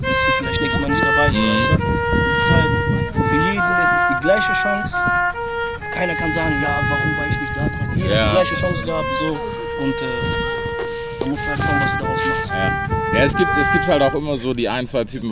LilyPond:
\new Staff \with { instrumentName = "oboe" } { \time 4/4 \tempo 4 = 135 c''4 ais'4 a'4 c''4 | ais'2. a'4 | f'4. fis'4. f'4 | ais'4 gis'2.~ |
gis'2 cis''2 | c''4 ais'2.~ | ais'4. gis'8 g'4 a'4 | g'4 a'4 g'2 | }